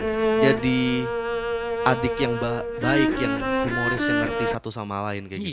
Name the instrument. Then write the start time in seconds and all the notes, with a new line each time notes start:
cello
0.00 A3
0.57 A#3
2.81 D#4
3.15 C#4
3.39 C4
3.70 F4
3.98 D4
4.26 A#3